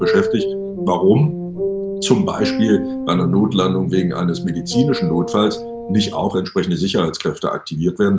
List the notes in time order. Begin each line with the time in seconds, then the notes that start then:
0.00 A3
0.37 G3
0.76 F3
1.56 G3
2.38 C4
3.15 C3
3.92 F3
4.71 A#3